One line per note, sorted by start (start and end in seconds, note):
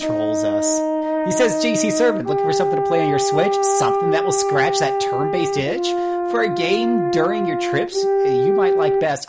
0.00 2.24 D#4
2.24 5.63 G4
5.66 7.92 F4
7.92 9.05 G4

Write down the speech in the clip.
trolls us. He says, JC Servant, looking for something to play on your Switch? Something that will scratch that turn based itch? For a game during your trips eh, you might like best,